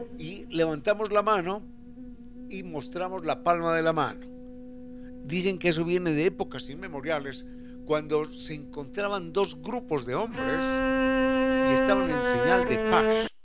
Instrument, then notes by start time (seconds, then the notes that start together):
cello
0.00 B3
10.37 C4
12.09 B3
12.66 A3